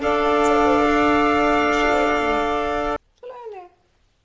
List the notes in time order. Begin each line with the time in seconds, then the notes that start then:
0.00 D4 A4 D5 F5